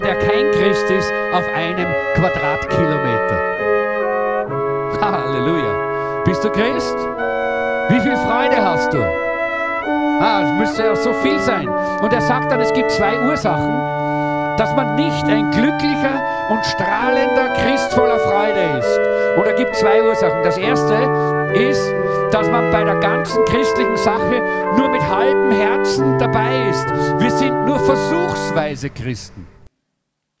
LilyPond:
<<
  \new Staff \with { instrumentName = "trumpet" } { \time 4/4 \tempo 4 = 67 dis''2 e''4 dis''4~ | dis''4 cis''2. | fis''2 e''4 fis''4 | e''4 d''4 e''4 fis''4~ |
fis''4. g''8 a''4 g''4 | fis''4 e''2 d''4~ | d''4 e''8 d''8 c''4 d''8 c''8 | b'4 a'2 b'4 | }
  \new Staff \with { instrumentName = "horn" } { \time 4/4 c''2 cis''2 | c''4 gis'2. | cis''4 b'4. a'4.~ | a'1~ |
a'2. b'8 cis''8 | d''2 cis''4 a'4 | b'2 a'2 | g'2 fis'4 g'4 | }
  \new Staff \with { instrumentName = "trombone" } { \time 4/4 gis'2. a'4 | gis'8 fis'8 e'2.~ | e'4 d'4 e'4 d'4 | cis'4 d'4. cis'8 d'4~ |
d'2 e'4 d'8 e'8 | fis'8 d'8 b'4 a'4 fis'4 | g'4 gis'4 e'4 d'4~ | d'4 e'4 d'2 | }
  \new Staff \with { instrumentName = "tuba" } { \time 4/4 gis2 cis'4 fis4 | gis4 cis2 cis'8 b8 | ais4 b4 cis'4 d'4 | a8 g8 fis8 d8 a4 d4~ |
d4 d'4 cis'4 b4 | a4 gis4 a4 d4 | g8 fis8 e4 a8 g8 fis4 | g4 c4 d4 g4 | }
>>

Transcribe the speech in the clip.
der kein Christ ist, auf einem Quadratkilometer. Halleluja. Bist du Christ? Wie viel Freude hast du? Ah, es müsste ja so viel sein. Und er sagt dann, es gibt zwei Ursachen, dass man nicht ein glücklicher und strahlender Christ voller Freude ist. Und er gibt zwei Ursachen. Das erste ist, dass man bei der ganzen christlichen Sache nur mit halbem Herzen dabei ist. Wir sind nur versuchsweise Christen.